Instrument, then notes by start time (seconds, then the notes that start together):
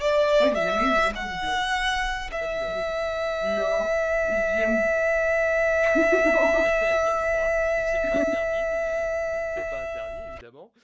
violin
0.00 D5
0.55 E5
1.15 F#5
2.31 E5